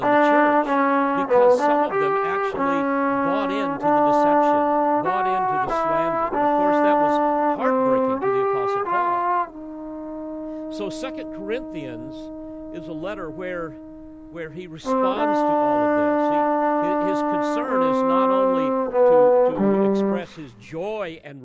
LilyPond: \new Staff \with { instrumentName = "trombone" } { \time 4/4 \tempo 4 = 95 d'4 cis'4 b8 d'8 g'4 | cis'2 d'2 | fis'4 e'4 d'2 | c'4 g'4 f'4 dis'4~ |
dis'1~ | dis'2.~ dis'8 c'8 | d'1 | c'2 b4 g4 | }